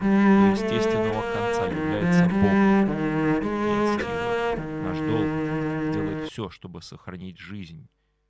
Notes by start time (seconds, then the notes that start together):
0.01 G3
0.56 A3
1.13 A#3
1.73 D#3
2.01 F3
2.30 G3
2.86 D#3
3.42 G#3
4.01 A#3
4.57 D#3